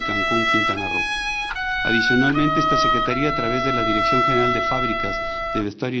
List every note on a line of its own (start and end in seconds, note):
0.00 0.76 E5
0.76 1.54 G#5
1.54 2.32 F#5
2.33 3.09 D#5
3.09 5.62 E5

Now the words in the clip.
Cancún, Quintana Roo. Adicionalmente, esta Secretaría, a través de la Dirección General de Fábricas de Vestuario